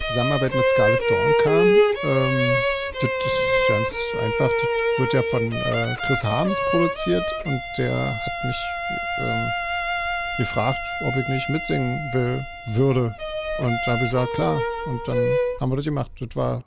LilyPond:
\new Staff \with { instrumentName = "violin" } { \time 4/4 \tempo 4 = 123 dis''4 c''4 ais'4 gis'4 | cis''2 c''2 | ais'2.~ ais'16 dis''8 f''16 | fis''16 f''8 dis''8 cis''4 dis''4 f''8.~ |
f''1~ | f''1~ | f''2. dis''4 | f''4 ais'2 b'4 | }